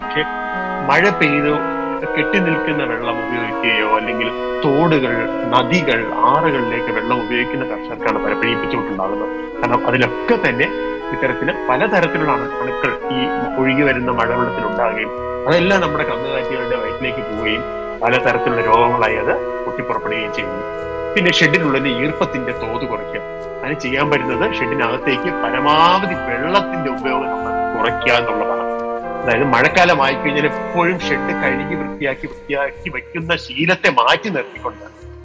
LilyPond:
<<
  \new Staff \with { instrumentName = "flute" } { \time 4/4 \tempo 4 = 60 gis'4. ais'8 b'4 cis''4 | dis''4 e''4 fis''2~ | fis''2. gis''4~ | gis''4 fis''8 e''8 dis''8 e''8 dis''4~ |
dis''4 e''4 fis''8 e''8 dis''4 | e''1 | c''4 d''4 e''4 f''4 | d''4 c''2 ais'4 | }
  \new Staff \with { instrumentName = "oboe" } { \time 4/4 dis'4 e'4 fis'4 gis'8 ais'8 | b'4. ais'8 b'2 | cis''4 b'2. | e''8 dis''8 cis''8 b'8 ais'4 b'4~ |
b'2 cis''4 b'4~ | b'1 | a'4 g'2 f'4~ | f'4 g'4 a'4 g'4 | }
  \new Staff \with { instrumentName = "clarinet" } { \time 4/4 b4. cis'8 dis'4 e'4 | fis'4 e'4 dis'2 | cis'4 dis'8 e'8 fis'8 dis'8 e'8 fis'8 | gis'4 cis'4 fis'2~ |
fis'4 gis'4 fis'2 | gis'1 | e'4 d'4 c'2 | ais2 a4 d'4 | }
  \new Staff \with { instrumentName = "bassoon" } { \time 4/4 gis8 fis8 e4 dis4 cis4 | b,4 cis'4 b2 | ais4 b8 cis'8 dis'8 b8 e'8 dis'8 | cis'8 b8 ais8 gis8 fis4 b4 |
ais4 gis4 ais4 b4 | e1 | a4 b4 c'4 a4 | ais4 e4 fis4 g4 | }
>>